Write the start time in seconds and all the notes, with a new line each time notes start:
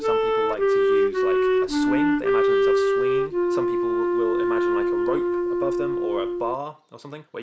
0.00 A4
0.57 G4
1.11 F#4
1.67 D4
2.22 G4
3.29 F4